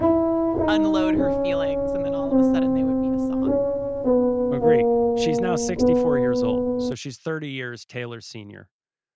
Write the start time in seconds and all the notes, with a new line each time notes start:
0.00 E4
0.58 D#4
1.17 C#4
2.30 C4
3.46 C#4
4.04 B3
4.60 A#3
5.78 B3